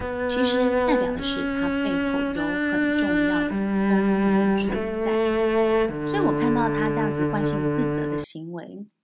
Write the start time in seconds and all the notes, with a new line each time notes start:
0.00 B3
1.18 C#4
2.35 D4
3.50 G3
4.74 A3
5.88 D3